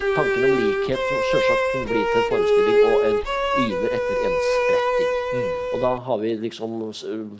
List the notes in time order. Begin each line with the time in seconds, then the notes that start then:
0.00 G4
0.93 C5
1.87 A#4
2.30 G#4
3.25 C#5
3.69 B4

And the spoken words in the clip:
tanken om likhet som selvsagt kunne bli til en forestilling og en iver etter ensretting. Og da har vi liksom